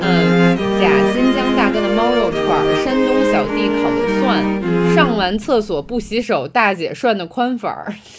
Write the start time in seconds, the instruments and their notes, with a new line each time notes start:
0.00 cello F3, viola C4, violin G#4 F5
0.55 cello G3, viola A#3, violin G4 D#5
1.16 cello G#3, viola C4, violin F4
1.73 cello A#3, viola A#3, violin D5
2.31 cello D#3, violin G4 D#5
2.86 cello G#3, violin D#4 C5
2.93 viola G#3
3.45 viola A#3, violin D4 A#4
4.05 cello G3, violin D#4
4.60 cello F3, viola C4, violin F4 G#4